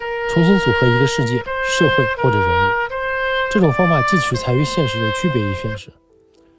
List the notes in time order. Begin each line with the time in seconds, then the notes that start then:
0.00 A#4
1.46 C5
2.17 A#4
2.90 C5
3.62 D5
4.33 C5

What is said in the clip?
重新组合一个世界、社会或者人物。这种方法既取材于现实，又区别于现实。